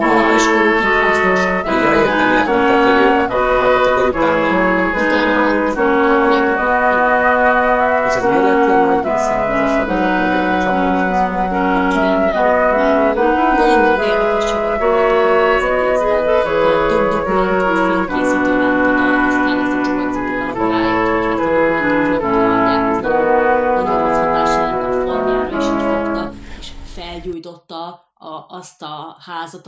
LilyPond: <<
  \new Staff \with { instrumentName = "flute" } { \time 4/4 \tempo 4 = 73 cis''4 dis''4 e''8 gis''8 fis''4 | dis''4 cis''4 b'4 cis''4 | dis''4. e''8 fis''4 e''4 | fis''2~ fis''8 e''8 dis''8 e''8 |
fis''4 e''2 dis''4 | cis''2 b'2~ | b'4 cis''4 b'4 a'4 | b'4 gis'4 fis'4 e'4 | }
  \new Staff \with { instrumentName = "oboe" } { \time 4/4 a'2 b'4 cis''4 | b'4 gis'2 fis'4~ | fis'2. b'4~ | b'2 ais'4 fis'4 |
b'2 cis''4. b'8~ | b'4 ais'4 fis'2~ | fis'8 gis'8 a'4 gis'4 e'4 | fis'4 e'4. dis'8 cis'4 | }
  \new Staff \with { instrumentName = "clarinet" } { \time 4/4 e'4 fis'4 e'8 dis'8 cis'4 | fis'4 e'4 dis'4 cis'4 | b2 cis'4 b8 cis'8 | dis'4 cis'8 b8 cis'4 b8 cis'8 |
dis'4 gis'4 fis'4. gis'16 a'16 | gis'4 fis'8 e'8 d'2~ | d'4 e'4. d'8 cis'4 | b2~ b8 a8 gis4 | }
  \new Staff \with { instrumentName = "bassoon" } { \time 4/4 a4 gis8 fis8 gis4 ais4 | b4 e8 fis8 gis4 ais4 | b2 ais4 gis4 | fis2. b4 |
ais16 e'16 ais8 gis4 ais4 b4 | e4 fis4 b,2~ | b,4 a,4 e4 a,4 | dis4 e4 b,4 cis4 | }
>>